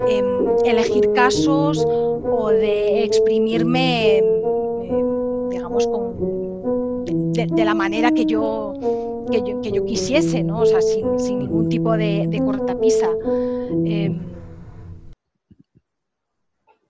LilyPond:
\new Staff \with { instrumentName = "tuba" } { \time 4/4 \tempo 4 = 136 b4 ais4 gis4 dis4 | ais4 b8 a8 gis4 a4 | e4 a4 ais4 b4~ | b4 ais4 fis4 b4 |
e4 e'4 dis'4 cis'4 | ais4 b4 g8 fis8 e4 | a4 b4 e2 | c'8 b8 a4 b4 e4 | }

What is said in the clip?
em, elegir casos o de exprimirme, em, digamos, con, de, la manera que yo, que yo, quisiese, ¿no? O sea, sin, ningún tipo de, cortapisa.